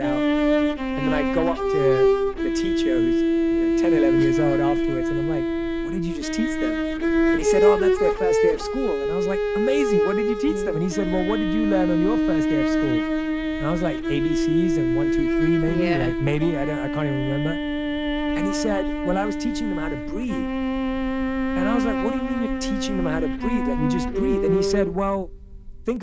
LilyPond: \new Staff \with { instrumentName = "viola" } { \time 4/4 \tempo 4 = 77 d'4 c'4 g'4 e'4~ | e'1 | dis'4 e'8 gis'8 fis'16 gis'16 a'8 gis'4~ | gis'2 dis'2~ |
dis'2 e'2~ | e'4 d'2.~ | d'2 c'2~ | c'2 b4 g4 | }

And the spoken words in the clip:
out. And then I go up to the teacher who's, you know, 10, 11 years old afterwards. And I'm like, what did you just teach them? And he said, Oh, that's their first day of school. And I was like, Amazing. What did you teach them? And he said, Well, what did you learn on your first day of school? And I was like, ABCs and one, two, three, maybe. Yeah. Like maybe. I don't I can't even remember. And he said, Well, I was teaching them how to breathe. And I was like, What do you mean you're teaching them how to breathe? Like we just breathe. And he said, Well, think